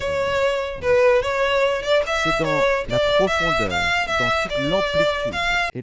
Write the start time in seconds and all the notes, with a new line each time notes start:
0.00 C#5
0.81 B4
1.22 C#5
1.82 D5
2.06 E5
2.44 C#5
2.89 D5
3.27 E5
3.69 F5
4.07 E5
4.49 D5
5.32 F5